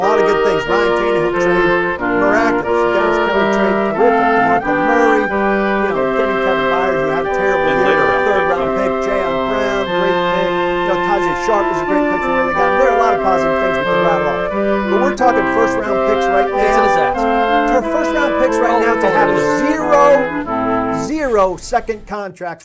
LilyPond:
<<
  \new Staff \with { instrumentName = "flute" } { \time 4/4 \tempo 4 = 91 dis''4 d''4 c''4 ais'4 | d''4 e''4 f''4 g''4~ | g''4 e''2 g''4~ | g''4 e''2 a''4~ |
a''2. g''8 f''8 | e''4 d''2 c''4 | e''8 f''8 g''4 f''4 e''8 d''8 | c''8 b'8 c''4 b'4 a'4 | }
  \new Staff \with { instrumentName = "oboe" } { \time 4/4 ais'2 a'4 f'4 | ais'2 a'4 g'4 | b'4 c''2 d''4~ | d''4 c''2.~ |
c''2 d''2 | c''2 b'4 g'4 | c''4 d''4 c''4 b'4 | a'2 gis'4 e'4 | }
  \new Staff \with { instrumentName = "clarinet" } { \time 4/4 g'4 f'2 d'4 | f'4 g'4 c'4 d'4 | g'1~ | g'2. f'4~ |
f'2. g'4~ | g'4 a'4 g'8 f'8 e'4 | g'2 c'8 d'8 e'4~ | e'4 f'8 d'8 b8 c'16 d'16 c'4 | }
  \new Staff \with { instrumentName = "bassoon" } { \time 4/4 dis4 ais4 f4 ais,4 | ais8 a8 g4 a4 b4 | g4 c'2 b4~ | b4 c'4 c4 f4~ |
f4 f'8 e'8 d'8 c'8 b4 | c'4 f4 g4 c4 | c'4 b4 a4 gis4 | a4 d4 e4 a,4 | }
>>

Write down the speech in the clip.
lot of good things. Ryan Tannehill trade, miraculous. Dennis Kelly trade, terrific. Mm-hmm. DeMarco Murray, you know, getting Kevin Byard, who had a terrible And year, later but a round third picks, round yeah. pick. Jayon Brown, great pick. You know, Tajaé Sharpe was a great pick for where they got him. There are a lot of positive things we could rattle off. But we're talking first round picks right now. It's a disaster. To first round picks right Call- now to call it have what it is. zero, zero second contracts